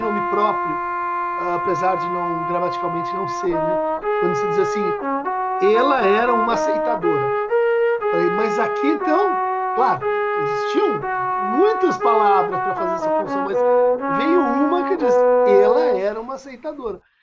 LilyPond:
\new Staff \with { instrumentName = "trombone" } { \time 4/4 \tempo 4 = 120 f'1~ | f'2. dis'4 | gis'2 cis'8 fis'4 f'8 | fis'8 f'8 dis'4 gis'4 ais'4 |
gis'2 fis'2 | gis'2 fis'2 | gis'4 fis'8 e'8 dis'8 cis'8 b4 | cis'2 b2 | }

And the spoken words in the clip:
nome próprio, apesar de não gramaticalmente não ser, né? Quando você diz assim, ela era uma aceitadora. Falei, mas aqui então, claro, existiam muitas palavras para fazer essa função, mas veio uma que diz: ela era uma aceitadora.